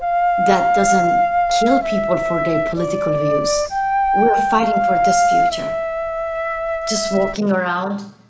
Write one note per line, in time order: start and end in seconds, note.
0.00 1.82 F5
1.82 2.74 E5
2.75 3.68 D5
3.69 4.58 G5
4.58 5.50 F5
5.50 7.35 E5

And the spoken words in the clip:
that doesn't kill people for their political views. We're fighting for this future. Just walking around,